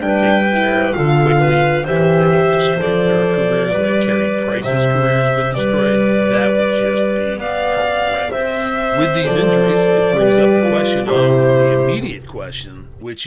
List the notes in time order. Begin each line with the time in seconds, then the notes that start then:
0.00 G3 D4 B4 G5
0.52 E4
0.93 D3 F4 A4 F5
1.39 B4
1.83 E3 G4 C5 E5
2.78 F3 A4 D5
3.69 G3 G4 B4
4.62 C3 C5 E5
5.53 G3 B4 D5
7.37 B3 D5 F5
8.31 C4 C5 E5
9.25 F3 A4 D5
10.14 G3 G4 B4
10.62 F4
11.06 C3 E4 G4 C5